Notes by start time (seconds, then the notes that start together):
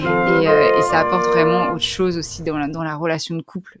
0.00 F3 C4 A4 F5
0.25 G3 B4
0.44 A3 F4 C5 D#5
0.88 A#3 A#4 D5